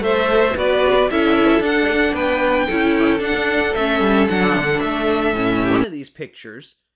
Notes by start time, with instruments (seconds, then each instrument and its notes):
0.00 cello A3, viola A4, violin C5 E5
0.56 cello B3, viola F#4, violin B4 D5
1.10 cello C#4, viola E4, violin A4 E5
1.60 cello D4, viola D4, violin F#5
2.14 cello B3, violin B4 G5
2.66 cello C#4, viola E4, violin A4
3.18 viola D4, cello D4, violin F#5
3.74 cello A3, viola C#4, violin E5
4.00 cello G3
4.28 cello F#3, viola D4, violin F#5
4.53 cello D3
4.80 cello A3, violin E5
5.33 cello A2, viola C#4
5.61 violin G4